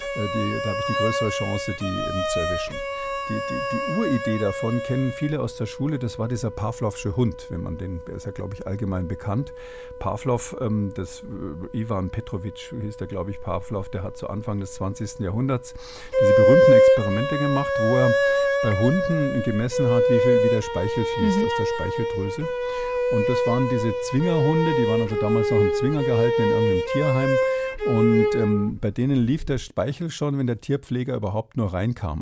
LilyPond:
\new Staff \with { instrumentName = "violin" } { \time 4/4 \tempo 4 = 67 cis''2 dis''4 cis''4~ | cis''2 b'2~ | b'1~ | b'1~ |
b'2 c''4 cis''4~ | cis''2 b'4 ais'4~ | ais'4 b'2 ais'4 | gis'4 ais'4 c''4 gis'4 | }